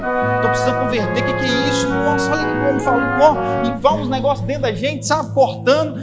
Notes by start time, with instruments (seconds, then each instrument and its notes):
0.00 clarinet B3, bassoon B3, oboe F#4, flute D#5
0.93 bassoon F3, clarinet G#3, oboe G#4, flute C#5
1.45 clarinet C#4, flute B4
1.88 bassoon F#3, oboe F#4, flute A#4
2.36 bassoon B2, clarinet D#4, flute G#4
2.83 bassoon C#3, clarinet C#4, oboe F4
3.06 clarinet B3
3.28 bassoon F#2, clarinet A#3, oboe C#4, flute F#4